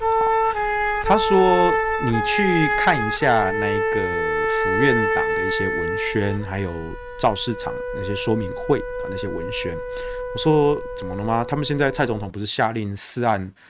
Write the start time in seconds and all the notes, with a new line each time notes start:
0.00 A4
0.54 G#4
1.05 A4
2.12 G#4
3.19 A4
6.38 B4